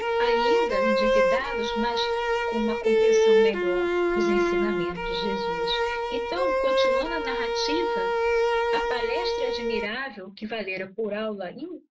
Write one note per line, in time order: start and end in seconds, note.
0.00 0.69 A#4
0.69 1.40 C5
1.44 2.83 A#4
2.83 3.53 A4
3.53 4.94 F4
4.95 6.36 A#4
6.36 7.04 C5
7.04 9.86 A#4